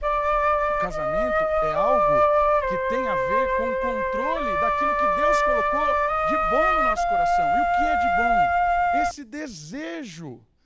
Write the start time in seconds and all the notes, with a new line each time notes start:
0.01 D5
0.90 D#5
1.74 D5
2.61 C5
4.34 D5
6.08 D#5
6.95 F5